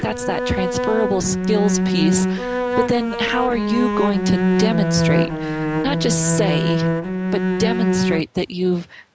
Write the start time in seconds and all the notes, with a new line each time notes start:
0.00 B3
1.22 F#3
2.36 B3
2.90 A#3
3.53 G#3
4.12 F#3
4.70 E3
5.29 D#3
5.87 E3
7.03 F#3